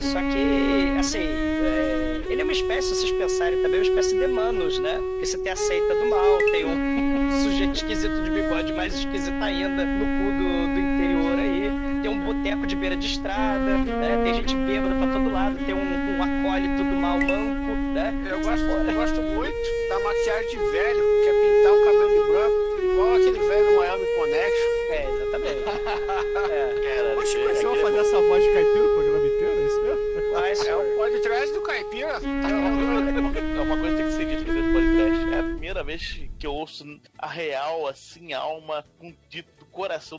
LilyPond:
\new Staff \with { instrumentName = "viola" } { \time 4/4 \tempo 4 = 54 cis'4 dis'4 fis'2~ | fis'4 gis'4 cis'4 dis'4 | cis'1 | c'8 ais8 c'4 cis'2~ |
cis'8 dis'4 ais'4 gis'4.~ | gis'8 fis'8 gis'8 ais'4 gis'4.~ | gis'1~ | gis'4 cis'4 dis'4 e'4 | }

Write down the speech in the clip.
Só que, assim, é, ele é uma espécie, se vocês pensarem também, uma espécie de Manos, né? Porque você tem a seita do mal, tem um, sujeito esquisito de bigode mais esquisito ainda no cu do, do interior aí, tem um boteco de beira de estrada, né? Tem gente bêbada pra todo lado, tem um, um acólito do mal manco, né? Eu gosto, eu gosto muito da maquiagem de velho, que é pintar o cabelo de branco, igual aquele velho do Miami Connection. É, exatamente. é. Cara, Ô, Chico, você vai é fazer bom. essa voz de caipira o programa inteiro? É isso mesmo? Vai, É o senhor. podcast do Caipira. É uma coisa que tem que ser dita aqui dentro do podcast. É a primeira vez que eu ouço a real, assim, alma, com dito do coração,